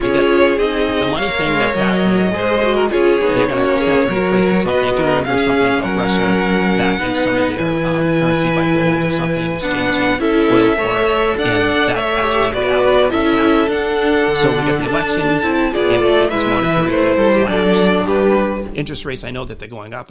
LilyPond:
<<
  \new Staff \with { instrumentName = "violin" } { \time 4/4 \tempo 4 = 103 cis''4 dis''4 f''4 dis''4~ | dis''4 cis''2. | dis''4 f''4 fis''2~ | fis''4 gis''2.~ |
gis''8 fis''4 e''2 fis''8~ | fis''8 e''4 d''4 e''4 fis''8~ | fis''4. a''4. d''4 | e''4 c''4 d''4 b'4 | }
  \new Staff \with { instrumentName = "violin" } { \time 4/4 gis'2 cis''2 | c''8. ais'16 gis'4 fis'8 gis'8 ais'4 | b'8 ais'8 gis'4 ais'2 | b'1~ |
b'4. a'4 cis''4 d''8~ | d''8 cis''4 b'4 a'4.~ | a'2. gis'8 a'8 | b'4. a'16 g'16 a'4 g'4 | }
  \new Staff \with { instrumentName = "viola" } { \time 4/4 f'4 dis'4 ais'2 | gis'8 fis'8 f'8 dis'8 cis'4 fis'4~ | fis'4 cis'2. | dis'4 e'2.~ |
e'8 d'4 e'4 a'4.~ | a'4 g'8 fis'4 e'4 d'8~ | d'2~ d'8 e'8 f'4 | e'2 d'2 | }
  \new Staff \with { instrumentName = "cello" } { \time 4/4 cis'4 c'4 ais8 gis8 fis4 | gis4 cis'8 b8 ais4 fis4 | b4 cis'4 fis2 | b4 e2.~ |
e8 b4 cis'4 a4 d'8~ | d'8 a4 b4 cis'4 d'8~ | d'8 d4 d'4 c'8 b8 a8 | gis8 e8 a8 g8 fis4 g4 | }
>>